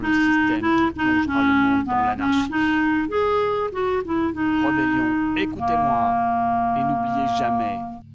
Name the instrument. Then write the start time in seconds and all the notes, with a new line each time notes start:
clarinet
0.01 D#4
0.59 E4
0.96 D#4
1.26 C#4
1.85 B3
2.16 C#4
2.49 D#4
3.08 G#4
3.72 F#4
4.05 E4
4.33 D#4
5.56 A#3